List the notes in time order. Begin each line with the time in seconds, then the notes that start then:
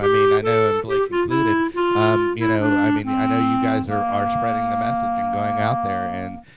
0.01 G4
0.41 A4
0.87 G4
1.09 F4
1.27 E4
1.73 F4
2.37 E4
2.58 D4
3.03 C4
3.86 A#3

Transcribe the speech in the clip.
I mean, I know, and Blake included. Um, you know, I mean, I know you guys are, are spreading the message and going out there and